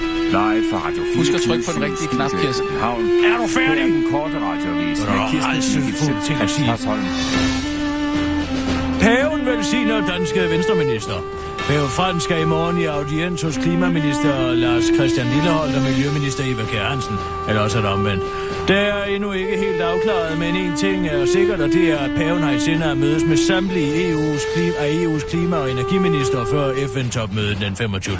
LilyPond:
\new Staff \with { instrumentName = "viola" } { \time 4/4 \tempo 4 = 71 e'4 f'4 g'4. f'8 | e'4 d'4 c'4 d'4 | c'4 d'4 c'4 d'4 | a'4 g'2. |
c'8 d'8 e'4 d'8 c'8 g'4~ | g'2. a'4 | d'4 f'8 e'8 d'4 e'4 | a'2 g'2 | }